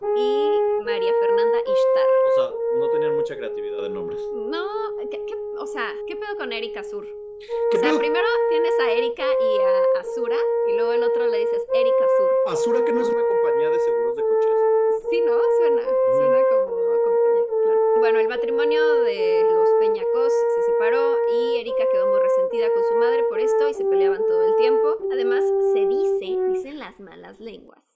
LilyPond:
\new Staff \with { instrumentName = "horn" } { \time 4/4 \tempo 4 = 72 gis'4 ais'4 c''4 ais'4 | gis'1~ | gis'4 ais'2 c''4 | ais'2 c''4 ais'4~ |
ais'4 a'4 ais'4 c''4 | ais'4 a'4 ais'4 a'4 | ais'2 c''4 ais'4 | a'8 g'8 a'4 g'4. fis'8 | }